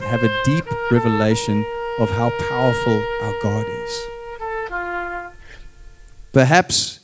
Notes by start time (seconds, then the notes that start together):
0.00 C5
0.66 A#4
0.94 A4
1.28 A#4
4.39 A4
4.69 F4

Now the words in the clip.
have a deep revelation of how powerful our God is. Perhaps